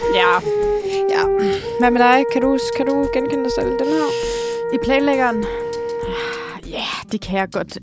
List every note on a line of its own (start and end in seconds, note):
0.00 0.39 A#4
0.42 0.81 G#4
0.81 1.61 G4
1.62 6.60 A#4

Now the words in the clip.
Ja. Ja. Hvad med dig? Kan du, kan du genkende dig selv den her? I planlæggeren? Ja, det kan jeg godt.